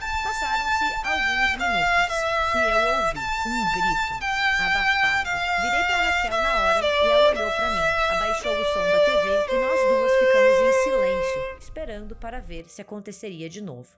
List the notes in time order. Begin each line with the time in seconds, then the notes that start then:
0.00 A5
1.03 G5
1.59 F5
2.09 E5
3.15 A5
4.21 G5
5.24 F5
6.31 E5
6.81 D5
7.35 E5
8.43 D5
9.47 C5